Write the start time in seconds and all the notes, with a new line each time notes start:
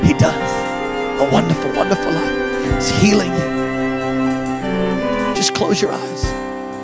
0.00 A#3 D4 A#4 F5
0.77 G#4
1.53 B3 G4 G5
2.68 F5
3.05 C4 E5
4.59 F#3 A4 D5
4.98 G#3 B3 B4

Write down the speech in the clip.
He does. A wonderful, wonderful life. He's healing you. Just close your eyes.